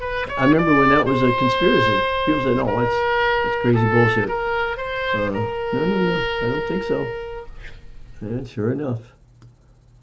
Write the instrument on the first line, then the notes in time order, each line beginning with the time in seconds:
oboe
0.00 B4
0.28 C#5
0.57 D5
1.05 C5
2.66 A#4
3.74 A4
4.28 A#4
4.77 C5
5.33 A#4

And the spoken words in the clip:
I remember when that was a conspiracy. People said, "Oh, that's that's crazy bullshit." Uh, no, no, no. I don't think so. And sure enough.